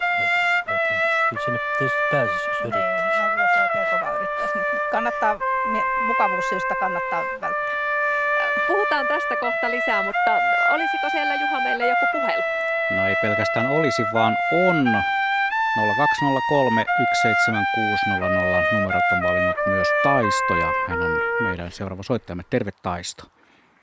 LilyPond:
\new Staff \with { instrumentName = "trumpet" } { \time 4/4 \tempo 4 = 89 f''4 e''4 d''2 | e''4 f''8 e''8 d''2 | c''2. d''4~ | d''2 e''4 f''4 |
g''4. f''8 e''2~ | e''4 f''4 g''4 a''4 | ais''4 f''4 g''4 dis''4 | f''8 dis''8 d''4 c''4 ais'4 | }